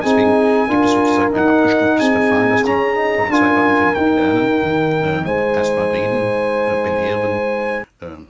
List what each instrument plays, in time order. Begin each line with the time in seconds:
0.00 tuba C4, trombone D#4, horn G#4, trumpet G#5
0.67 tuba D4, trombone F4, horn A#4
1.32 trombone D#4, tuba D#4, trumpet F#5
1.99 tuba C4, horn G#4, trumpet G#5
2.64 tuba C#4, trombone C#4, trumpet A#5
2.95 trombone D#4
3.28 tuba D4, trombone F4, horn A#4, trumpet G#5
3.94 trombone D#4, tuba D#4, trumpet G5
4.62 tuba D#3
5.25 tuba G#3, horn C5, trumpet G#5